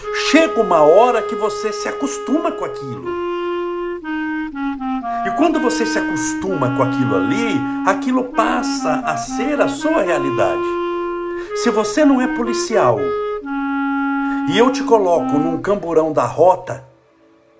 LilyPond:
\new Staff \with { instrumentName = "clarinet" } { \time 4/4 \tempo 4 = 123 gis'1~ | gis'2~ gis'16 f'4.~ f'16~ | f'16 dis'4 cis'8 c'8 ais4 dis'8.~ | dis'4~ dis'16 cis'2~ cis'8.~ |
cis'4 dis'8 cis'8 c'8 ais8 c'8 cis'8 | dis'8 f'2. gis'8~ | gis'8 cis'8 dis'8 f'8 fis'8 gis'4 cis'8~ | cis'2. c'4 | }